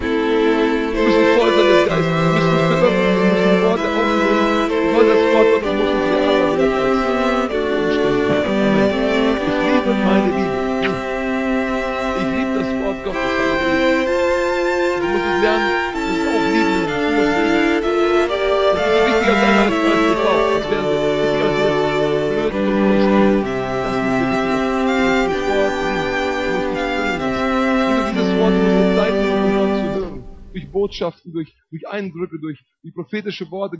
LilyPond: <<
  \new Staff \with { instrumentName = "violin" } { \time 4/4 \tempo 4 = 64 a'4 c''8 d''8 e''4 d''4 | e''4 c''4 d''4 e''4 | d''2. e''4~ | e''2 g''4 a''4 |
g''4 a''4 f''4 e''8 d''8 | f''4 e''8 d''2~ d''8 | b'4 e''4. f''8 g''4~ | g''8 f''8 e''4 d''2 | }
  \new Staff \with { instrumentName = "violin" } { \time 4/4 e'4 a'8 b'8 c''2 | b'4 a'4 g'2 | fis'4 g'2.~ | g'2 c''2 |
ais'4 a'2~ a'8 d''8~ | d''8 e''8 cis''4 a'2 | g'1~ | g'2 a'4 g'4 | }
  \new Staff \with { instrumentName = "viola" } { \time 4/4 c'4 e'8 f'8 g'4 a'4 | e'2 d'4 c'8 b8 | a4 b8 c'8 d'8 b8 c'4~ | c'2 g'8 e'8 f'4~ |
f'4 e'4 d'8 e'8 f'8 g'8 | a'8 ais'8 e'8 g'8 fis'2 | d'4 c'2 d'4~ | d'4 c'2 b4 | }
  \new Staff \with { instrumentName = "cello" } { \time 4/4 a2 e4 fis4 | gis4 a4 b4 c'4 | d'4 g8 a8 b8 g8 c'4~ | c'2 e'8 c'8 f'4~ |
f'4 cis'4 d'4 ais4 | a8 g8 a4 d2 | g4 c4 c'4 b4~ | b4 c'4 fis4 g4 | }
>>